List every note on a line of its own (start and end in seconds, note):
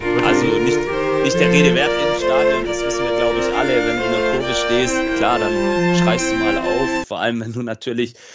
0.00 0.20 A#2
0.00 0.46 D4
0.00 0.44 F4
0.00 0.86 A#4
0.24 0.43 C3
0.43 0.87 D3
0.43 0.85 F4
0.43 1.32 A#4
0.85 1.33 D#3
0.85 1.29 G4
0.85 1.75 C5
1.30 1.77 F3
1.30 4.83 F4
1.30 1.77 A4
1.75 2.20 A#3
1.75 2.19 A#4
1.75 2.20 D5
2.19 2.64 A3
2.19 2.63 C5
2.19 2.64 C5
2.65 3.31 A#3
2.65 3.97 A#4
2.65 3.52 D5
3.32 3.53 C4
3.52 3.97 D4
3.52 4.40 F5
3.97 4.41 A3
3.97 4.39 C5
4.39 4.84 A#3
4.39 4.82 D5
4.39 5.30 G5
4.82 5.06 C4
4.82 5.29 E4
4.82 7.03 C5
5.08 5.30 A#3
5.29 5.53 A3
5.29 6.17 F4
5.29 6.16 A5
5.53 5.75 G3
5.76 6.18 F3
6.16 7.04 C4
6.16 6.62 E4
6.16 6.61 G5
6.62 6.82 F4
6.62 7.04 A5
6.82 7.04 E4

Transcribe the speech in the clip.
also nicht, nicht der Rede wert im Stadion, das wissen wir, glaube ich, alle. Wenn du in der Kurve stehst, klar, dann schreist du mal auf. Vor allem, wenn du natürlich